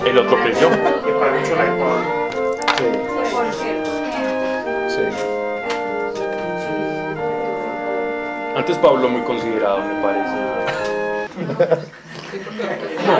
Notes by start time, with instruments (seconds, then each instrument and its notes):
0.00 tuba G3, trombone G4, horn A#4, trumpet D5
0.25 trombone F4, horn A4
0.50 tuba C4, trombone D#4, horn G4, trumpet D#5
0.77 tuba A#3, trombone D4
1.00 tuba A3, trombone C4, horn C5, trumpet F5
1.26 tuba G3, horn A#4
1.52 tuba F3, trombone F4, horn A4
1.80 trombone D#4
2.04 tuba A#3, trombone D4, horn A#4
2.31 tuba A3, trombone C4, horn C5
2.55 tuba A#3, trombone D4, horn A#4
2.80 tuba C4, trombone D#4
3.07 tuba D4, trombone F4
3.30 tuba A#3, trombone D4
3.56 trombone D#4, tuba D#4, trumpet G5
3.84 tuba D4
4.11 tuba C4, horn C5, trumpet G#5
4.62 tuba A#3, horn G4, trumpet G5
5.11 tuba G#3, horn C5, trumpet F5
5.63 tuba A#3, trombone D4, horn A#4
5.87 tuba G#3
6.13 tuba G3, trombone D#4, trumpet G5
6.42 tuba F3
6.65 tuba D#3
7.15 tuba A#3, trombone D4, trumpet F5
9.75 tuba D#4, trombone D#4, trumpet G5
9.98 tuba D4
10.23 tuba C4, horn C5
10.52 tuba A#3
10.77 tuba G#3, trumpet G#5